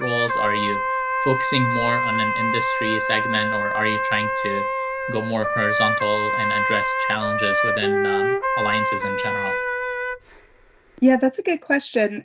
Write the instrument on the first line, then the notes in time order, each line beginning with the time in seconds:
trumpet
0.00 D5
0.28 C5
5.42 D5
5.99 C5
7.21 D5
7.82 G4
8.41 C5
9.00 B4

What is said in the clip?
roles? Are you focusing more on an industry segment, or are you trying to go more horizontal and address challenges within um, alliances in general? Yeah, that's a good question.